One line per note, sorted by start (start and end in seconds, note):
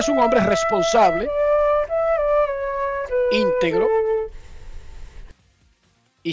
0.00 1.22 E5
1.24 1.86 D5
1.88 2.17 E5
2.17 2.46 D5
2.46 3.07 C#5
3.09 3.70 B4
3.70 4.31 A4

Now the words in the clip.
es un hombre responsable, íntegro y